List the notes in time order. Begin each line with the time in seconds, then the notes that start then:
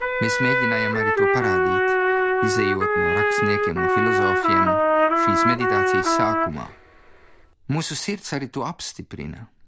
0.00 B4
0.93 A4
1.16 G4
1.40 F#4
2.80 G#4
3.76 F#4
4.43 E4
4.65 D#4
5.10 E4
5.59 F#4
6.05 E4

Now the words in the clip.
Mēs mēģinājām arī to parādīt, izējot no rakstniekiem, no filozofiem šīs meditācijas sākumā. Mūsu sirds arī to apstiprina,